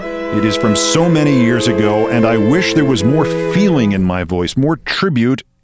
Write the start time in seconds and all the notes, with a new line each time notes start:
0.00 G#3 E4 B4 E5
1.00 A3 C5
1.47 G#4
1.96 A2 A4
2.96 E3 G#4 B4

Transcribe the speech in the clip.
It is from so many years ago, and I wish there was more feeling in my voice, more tribute.